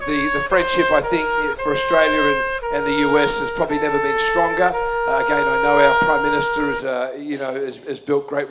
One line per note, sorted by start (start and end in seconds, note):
0.00 0.49 C#5
0.49 1.02 C5
1.02 1.55 A#4
1.57 2.62 C5
2.62 3.67 A#4
3.68 4.72 A4
4.72 6.82 A#4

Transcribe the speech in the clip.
The, the friendship, I think, for Australia and, and the US has probably never been stronger. Uh, again, I know our Prime Minister is, uh, you know, has, has, built great